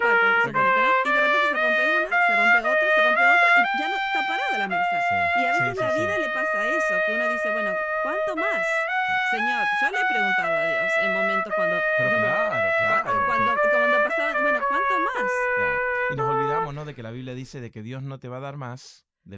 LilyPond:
\new Staff \with { instrumentName = "trumpet" } { \time 4/4 \tempo 4 = 115 ais'4 c''4 d''4 dis''4 | f''4 dis''4 f''4 g''4~ | g''4 f''2 dis''4~ | dis''1 |
e''4 fis''4 gis''4 fis''4 | e''2 dis''2 | e''4 cis''4 d''4 e''8 d''8 | cis''4 b'2 a'4 | }